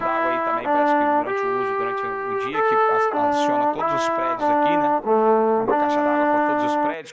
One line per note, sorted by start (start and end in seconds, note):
0.00 0.63 E4
0.64 1.25 D4
1.25 2.52 G4
2.53 3.12 A4
3.12 3.76 D4
3.79 4.39 E4
4.39 5.02 D4
5.04 5.68 A3
5.70 6.94 D4